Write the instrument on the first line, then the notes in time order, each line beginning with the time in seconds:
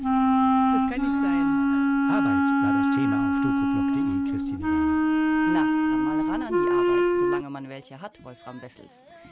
clarinet
0.00 C4
0.93 C#4
4.59 D#4
6.49 F4